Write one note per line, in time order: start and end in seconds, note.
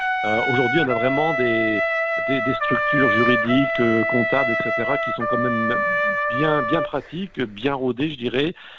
0.00 0.86 F#5
0.88 2.60 E5
2.60 3.46 D5
3.48 5.19 E5
5.20 6.91 D5